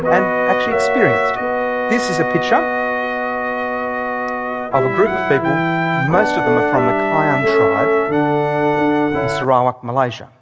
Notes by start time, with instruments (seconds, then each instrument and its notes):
0.00 tuba B3, trombone F#4, horn B4, trumpet D#5
0.69 tuba A#3, horn C#5, trumpet E5
1.36 tuba B3, horn B4, trumpet D#5
4.71 tuba G3, trombone E4, trumpet E5
5.05 tuba F#3, trumpet F#5
5.38 tuba E3, trumpet G5
6.11 tuba B3, trombone D4, trumpet F#5
6.43 tuba A3
6.72 tuba G3, trumpet E5
7.41 tuba A3, trombone C#4, horn A4
8.07 tuba D3, trombone D4, trumpet F#5
8.78 tuba D4
9.13 tuba C#4, trombone E4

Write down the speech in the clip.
and actually experienced. This is a picture of a group of people. Most of them are from the Kayan tribe in Sarawak, Malaysia.